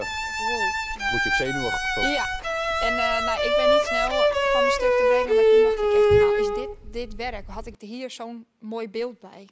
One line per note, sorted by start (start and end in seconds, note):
0.00 0.96 A5
0.99 1.45 G5
1.45 2.41 F#5
2.43 3.36 E5
3.36 3.84 D5
3.85 4.09 E5
4.10 4.32 D5
4.32 4.79 C#5
4.79 5.27 B4
5.28 5.76 A4
5.76 6.72 G#4